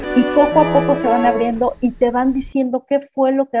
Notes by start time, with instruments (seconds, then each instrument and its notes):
0.00 cello B3 D4, saxophone F#4, violin D5
0.50 cello E3 E4, saxophone G#4
1.00 cello A3, saxophone A4, violin C#5